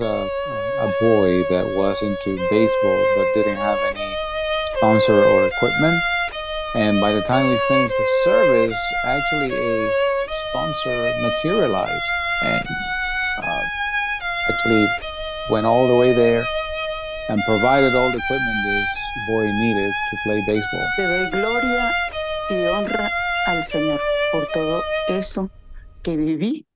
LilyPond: \new Staff \with { instrumentName = "violin" } { \time 4/4 \tempo 4 = 76 cis''2. c''4~ | c''8 cis''8 dis''4 c''4 f''4 | dis''4~ dis''16 cis''8. c''4 f''4 | cis''4 dis''2 f''4 |
fis''4 gis''4 f''4 dis''4~ | dis''2 f''4 g''4 | gis''2 fis''4 f''4 | dis''4 f''4 d''4 dis''4 | }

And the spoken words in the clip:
a, a a boy that was into baseball but didn't have any sponsor or equipment. And by the time we finished the service, actually a sponsor materialized and uh, actually went all the way there and provided all the equipment this boy needed to play baseball. Le doy gloria y honra al Señor por todo eso que viví